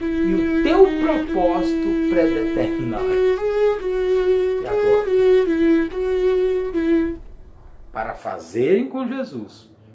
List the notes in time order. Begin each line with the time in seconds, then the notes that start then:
0.00 E4
0.83 D#4
1.28 E4
2.97 F#4
3.37 G#4
3.79 F#4
4.66 G#4
5.06 F#4
5.46 E4
5.91 F#4
6.73 E4